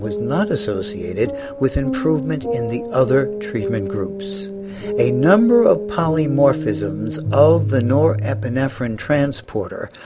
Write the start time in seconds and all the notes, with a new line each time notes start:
0.00 G#3
1.22 C#4
1.82 C4
2.43 A#3
3.03 G#3
3.57 G3
4.82 G#3
6.04 D#3
7.24 G#2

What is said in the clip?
was not associated with improvement in the other treatment groups a number of polymorphisms of the norepinephrine transporter